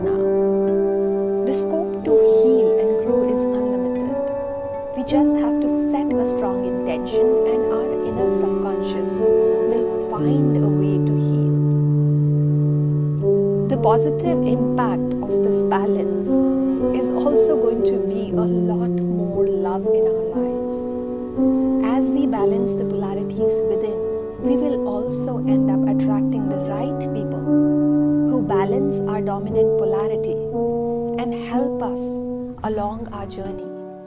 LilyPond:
\new Staff \with { instrumentName = "tuba" } { \time 4/4 \tempo 4 = 59 g2 a4 b4 | cis'4 d'4 b4 a4 | g4 a4 d2~ | d4 g8 a8 b4 g4 |
c'8 b8 a8 g8 f4 g8 a8 | b4 c'4 g4 a4 | b4 c'4 cis'4 d'4 | g4 a4 ais4 b4 | }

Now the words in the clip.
now. The scope to heal and grow is unlimited. We just have to set a strong intention, and our inner subconscious will find a way to heal. The positive impact of this balance is also going to be a lot more love in our lives. As we balance the polarities within, we will also end up attracting the right people who balance our dominant polarity and help us along our journey